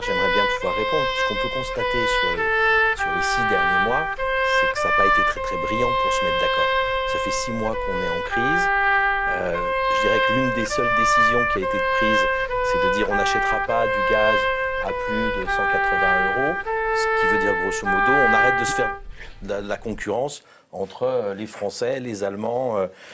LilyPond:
\new Staff \with { instrumentName = "oboe" } { \time 4/4 \tempo 4 = 101 b'4 c''2 b'4 | a'4 g'2 c''4 | d''4 c''2.~ | c''4 b'4 g'2 |
c''2 d''4. c''8~ | c''4 b'4 g'4 c''4~ | c''4 b'4 g'2 | a'2 g'2 | }